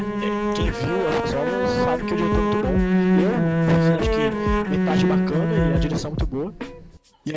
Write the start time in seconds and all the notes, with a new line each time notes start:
0.00 G#3
0.70 A#3
1.33 B3
2.00 G#3
2.64 F#3
3.35 E3
3.99 A3
4.32 G#3
4.65 F#3
5.30 E3